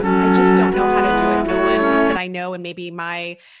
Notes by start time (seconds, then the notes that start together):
0.00 F#3 C#4 F#4 A4
0.72 G#3 B3 B4
1.07 E4
1.46 A3 F#4 C#5
1.79 C#4